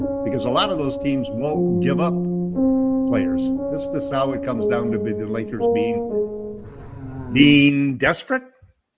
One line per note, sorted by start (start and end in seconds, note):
0.00 1.53 C#4
1.53 2.54 F3
2.55 3.55 C4
3.55 4.56 C#4
4.56 5.57 G#3
5.59 6.09 A#3
6.09 6.60 G#3